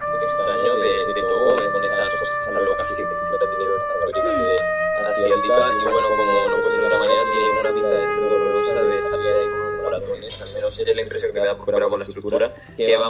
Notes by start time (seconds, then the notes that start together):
0.00 D5
4.12 D#5
5.29 C#5
5.90 C5
6.47 A#4
7.07 C5
7.63 G#4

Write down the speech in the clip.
extraño de, de todo, con esas cosas tan locas que que siempre ha tenido esta fabricante asiática. Y bueno, como no puede ser de otra manera, tiene una pinta de ser dolorosa, de salir ahí con unos moratones. Al menos es la impresión que me da por fuera con la estructura, que va